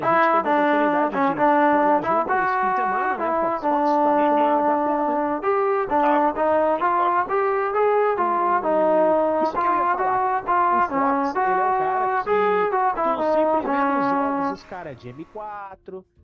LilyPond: \new Staff \with { instrumentName = "trombone" } { \time 4/4 \tempo 4 = 132 e'4 d'4. cis'8 d'4~ | d'8 e'8 fis'2 e'4 | d'1 | g'4 d'4 dis'4 f'4 |
g'4 gis'4 f'4 dis'4~ | dis'4 f'4 fis'4 f'4 | cis'4 fis'2 gis'4 | fis'8 e'8 dis'4 cis'2 | }